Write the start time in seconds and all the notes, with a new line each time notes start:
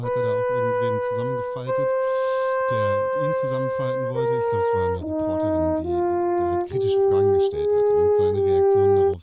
0.02 B4
1.65 C5
4.14 A#4
5.01 D#4
5.83 F4
6.70 G4
7.52 G#4
8.33 G4